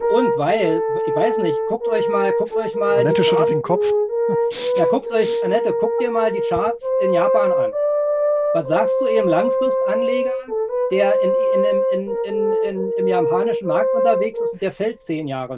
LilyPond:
\new Staff \with { instrumentName = "horn" } { \time 4/4 \tempo 4 = 132 ais'4 a'2. | ais'4. a'8 ais'2 | gis'4 ais'4 b'4 ais'4~ | ais'2. c''4~ |
c''4 d''2 c''4~ | c''2. a'8 b'8 | c''2~ c''8 ais'8 a'4 | ais'2 c''4. ais'8 | }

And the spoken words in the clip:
Genau. Und weil, ich weiß nicht, guckt euch mal, guckt euch mal. Annette schüttelt den Kopf. ja, guckt euch, Annette, guckt dir mal die Charts in Japan an. Was sagst du eben Langfristanleger? der in, in, in, in, in, im japanischen Markt unterwegs ist und der fällt zehn Jahre